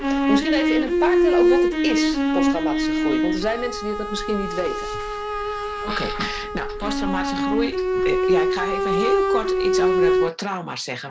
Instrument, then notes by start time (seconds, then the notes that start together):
viola
0.00 C#4
0.41 D#4
0.88 F4
1.71 D#4
2.13 C#4
2.54 D#4
3.41 G#4
6.83 C#4
7.72 F#4
8.57 G4
9.44 F#4